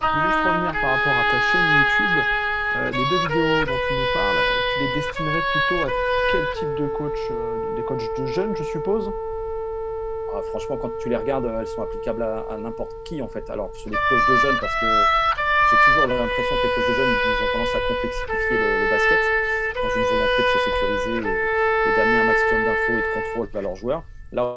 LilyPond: \new Staff \with { instrumentName = "oboe" } { \time 4/4 \tempo 4 = 82 dis'4 gis'2. | cis''8 ais'8 b'2 cis''4 | b'4 a'2.~ | a'1~ |
a'2. d''4 | e''4 d''4 b'2~ | b'4 a'2 b'4~ | b'4 a'2. | }